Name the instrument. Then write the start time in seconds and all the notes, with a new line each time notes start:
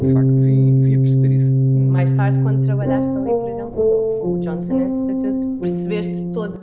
tuba
0.00 C3
2.84 C4
3.26 A#3
3.75 A3
4.23 F3
4.69 C4
5.60 F3